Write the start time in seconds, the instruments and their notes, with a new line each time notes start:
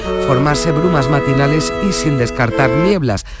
0.00 bassoon F#3, viola F#4, clarinet A4, violin D#5
0.44 bassoon E3, viola B3, clarinet G#4, violin E5
2.48 bassoon A3, viola E4, clarinet A4, violin C5